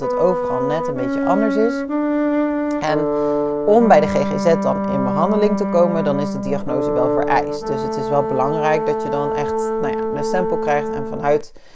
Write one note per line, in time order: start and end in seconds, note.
0.00 0.94 B3
0.94 1.87 C#4
1.87 2.83 D4
2.85 3.78 D3
3.78 6.64 G3
6.65 7.60 D3
7.60 11.41 A3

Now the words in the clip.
het overal net een beetje anders is. En om bij de GGZ dan in behandeling te komen, dan is de diagnose wel vereist. Dus het is wel belangrijk dat je dan echt nou ja, de stempel krijgt en vanuit